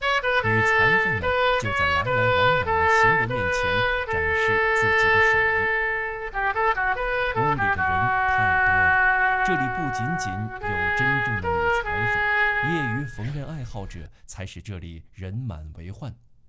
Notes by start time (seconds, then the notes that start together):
0.01 C#5
0.22 B4
0.42 A4
1.22 B4
1.64 C#5
2.05 B4
2.65 A4
3.29 B4
4.06 A4
6.33 G4
6.54 A4
6.75 F#4
6.95 B4
7.35 A4
7.57 G4
7.76 F#4
10.60 G#4
11.43 A#4
11.83 G#4